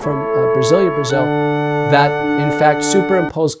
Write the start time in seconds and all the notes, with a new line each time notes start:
0.00 A3 E4 A4 C#5
1.09 D3 D4 F#5
2.20 D4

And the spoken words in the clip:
from uh, Brasilia, Brazil, that in fact superimposed